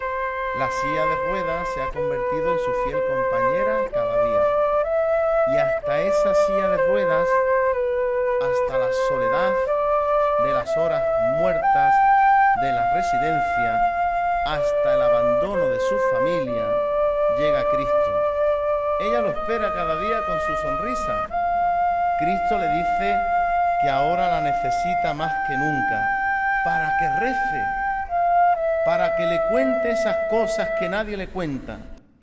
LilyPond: \new Staff \with { instrumentName = "flute" } { \time 4/4 \tempo 4 = 62 c''2 b'4 c''4 | d''4 e''4 d''4 c''4 | b'4 c''4 d''4 e''4 | g''4 f''2 d''4 |
c''4 d''2. | dis''2 f''2~ | f''2 g''2~ | g''4 f''8 e''2~ e''8 | }